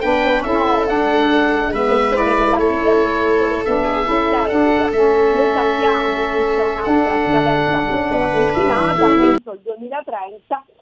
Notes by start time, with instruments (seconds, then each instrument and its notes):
0.00 tuba B3, saxophone D4, viola B4, oboe G5
0.42 tuba C#4, saxophone E4, viola A4, oboe E5
0.86 saxophone D4, tuba D4, oboe F#5
1.72 tuba G#3, saxophone B3, viola B4, oboe E5
2.14 saxophone E4, oboe D5
2.56 tuba A3, viola A4, oboe C#5
3.64 tuba B3, saxophone D4, oboe E5
3.84 viola G#4
4.04 tuba C#4, saxophone E4, viola A4
4.48 saxophone D4, tuba D4, oboe F#5
4.91 tuba A3, saxophone C#4, oboe E5
6.83 saxophone D4, tuba D4, oboe F#5
7.25 tuba D3
7.66 tuba D4
7.91 tuba C#4
8.11 tuba B3, viola B4
8.32 tuba A3
8.53 tuba G3, oboe E5
8.75 tuba E3
8.96 tuba A3, saxophone C#4, viola E4
9.16 tuba G3, saxophone B3